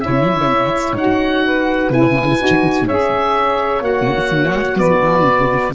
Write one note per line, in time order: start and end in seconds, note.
0.00 0.93 C#4
0.00 0.96 E4
0.00 1.44 C#5
0.00 0.95 E5
0.93 1.89 D#4
0.93 1.93 F#4
0.93 1.92 F#5
1.44 2.85 B4
1.92 2.39 E4
1.92 2.38 E4
1.92 2.88 G#5
2.38 2.88 D#4
2.38 2.86 F#4
2.85 3.81 C#4
2.85 3.80 G#4
2.85 4.76 C#5
2.85 3.83 E5
3.80 4.76 A#3
3.80 5.71 F#4
3.80 4.78 F#5
4.77 5.72 B3
4.77 5.72 B4
4.77 5.72 D5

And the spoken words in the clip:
Termin beim Arzt hatte, um nochmal alles checken zu lassen. Und dann ist sie nach diesem Abend, wo wir für